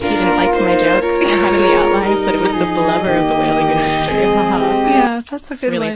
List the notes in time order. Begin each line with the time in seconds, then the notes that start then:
0.00 A#3 D4 F4 A#4
0.52 D#4 C5
1.00 F4 A#4 C#5
1.54 G#3
2.02 G3 D#4 D#5
2.52 F3 G#4
3.05 D#3 A#3 G4
4.07 G#3 C4 G#4
4.59 G4